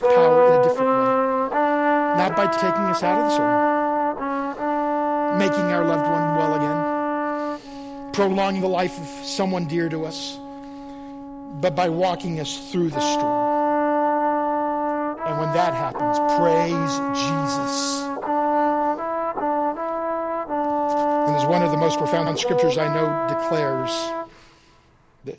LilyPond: \new Staff \with { instrumentName = "trombone" } { \time 4/4 \tempo 4 = 79 b4 c'4 d'4 e'4 | d'4. cis'8 d'2~ | d'2 cis'2~ | cis'1~ |
cis'4 d'2. | e'4 d'4 cis'2 | d'4 e'8 d'8 e'4 d'4~ | d'4. b8 e'2 | }